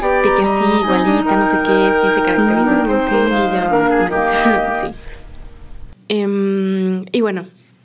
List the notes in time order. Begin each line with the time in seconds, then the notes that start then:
0.00 B3 G4 D5 G5
0.24 A#5
0.40 G3 D#5
0.81 C4 D#4 G#5
1.05 D4
1.23 D#4 A#4 G5
1.64 D#3
2.45 D#4
2.65 D4
2.87 C4 C5
3.11 A#3
3.29 G#3 F5
3.67 A#3 D4 A#4
3.89 G#4
4.07 D#3 A#3 G4 D#5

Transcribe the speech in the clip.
de que así, igualita, no sé qué, sí se caracteriza. Mm, Y yo, nice, sí. Em, y bueno,